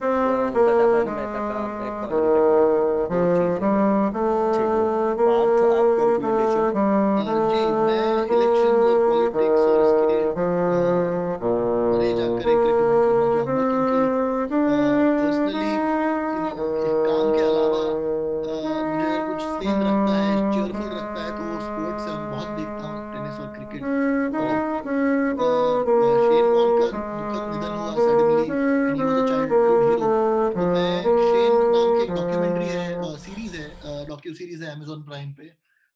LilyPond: \new Staff \with { instrumentName = "bassoon" } { \time 4/4 \tempo 4 = 58 c'8 ais8 gis4 dis4 f8 g8 | a4 ais4 a8 g8 a4 | ais4 dis4 f4 ais,4 | ais4 c'4 d'4 dis'4 |
dis2 dis'4 g4 | gis2. cis'8 dis'8 | cis'8 b8 ais4 gis4 ais8 cis'8 | c'8 ais8 a8 f8 ais4 f4 | }